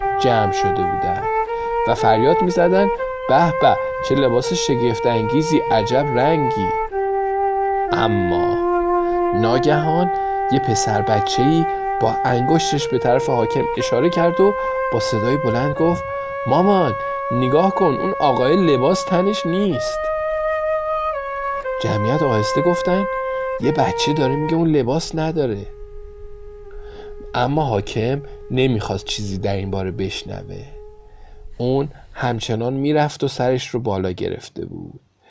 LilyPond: \new Staff \with { instrumentName = "flute" } { \time 4/4 \tempo 4 = 61 g'4~ g'16 a'16 ais'8 a'8 ais'8 c''4~ | c''8 ais'4. a'4 g'4 | f'2 g'2~ | g'4 ais'4 c''2 |
cis''1 | dis''4. cis''8 c''2 | ais'4 gis'2.~ | gis'1 | }